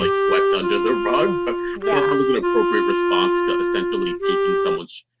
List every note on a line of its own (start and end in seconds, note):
0.00 0.59 G4
0.59 1.79 F4
1.80 2.39 G4
2.39 4.19 F4
4.19 4.79 G4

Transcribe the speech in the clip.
like swept under the rug. But I thought that was an appropriate response to essentially taking someone's.